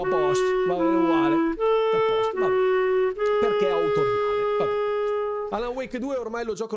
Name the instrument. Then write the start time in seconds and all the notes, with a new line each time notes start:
clarinet
0.00 F#4
0.75 E4
1.56 A4
2.33 F#4
3.15 G#4